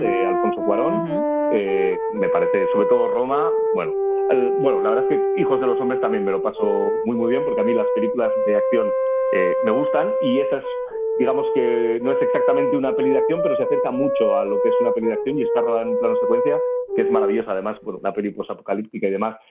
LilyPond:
\new Staff \with { instrumentName = "horn" } { \time 4/4 \tempo 4 = 110 f'4 e'4 d'4 g'8 a'8 | b'2 a'4 g'4~ | g'1 | a'4 b'2 c''4~ |
c''2.~ c''8 b'8 | a'2 b'4. a'8~ | a'8 d''8 b'8 cis''4 b'4 ais'16 gis'16 | ais'4 b'2 g'4 | }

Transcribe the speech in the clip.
de Alfonso Cuarón. Ujú. Eh, me parece, sobre todo Roma, bueno, bueno, la verdad es que Hijos de los Hombres también me lo paso muy, muy bien, porque a mí las películas de acción eh, me gustan y esa es, digamos que no es exactamente una peli de acción, pero se acerca mucho a lo que es una peli de acción y está rodada en un plano secuencia que es maravillosa, además, bueno, una peli apocalíptica y demás.